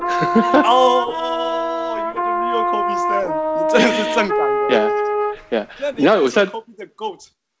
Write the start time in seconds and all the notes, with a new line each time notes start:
0.00 F4
1.08 E4
2.15 F4
3.26 D#4
4.29 G#4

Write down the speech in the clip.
哦。You are the real Kobe stan，你真的是正港的。你知道我算 Kobe the goat。